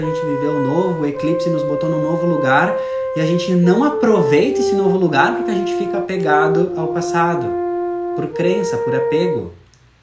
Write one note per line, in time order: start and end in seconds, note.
0.01 1.12 B4
1.13 3.63 C5
3.63 3.89 A#4
3.89 4.43 A4
4.43 4.98 G4
4.98 6.09 F4
6.12 6.67 G4
6.67 8.31 F4
8.31 9.42 A#4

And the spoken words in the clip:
a gente viver o novo, o eclipse nos botou num novo lugar e a gente não aproveita esse novo lugar porque a gente fica apegado ao passado, por crença, por apego.